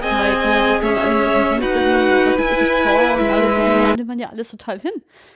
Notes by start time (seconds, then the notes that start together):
0.00 C4 G#4 D#5 G#5
0.81 C#4 C#5 E5
1.58 D#4 F#4 B4 F#5
2.37 E4 G#5
3.17 G#3 E5
3.56 D#4